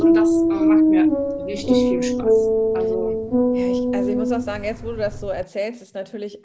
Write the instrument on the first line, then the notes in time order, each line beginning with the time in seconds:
tuba
0.00 E4
0.55 D#4
1.08 C#4
1.67 B3
2.22 A3
3.31 B3